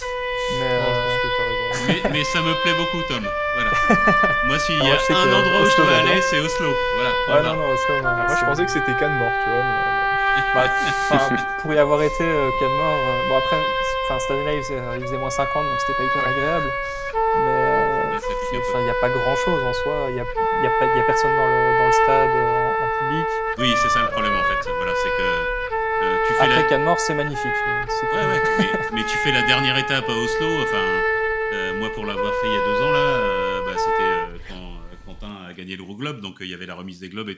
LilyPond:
\new Staff \with { instrumentName = "oboe" } { \time 4/4 \tempo 4 = 56 b'2 c''4 d''4~ | d''8 c''4. b'4 c''8 f'8 | g'2. c''4~ | c''2 cis''2 |
a'4 b'2 a'4~ | a'2 d''8 cis''8 b'4 | a'4. gis'8 a'4 gis'4 | a'2 b'4. a'8 | }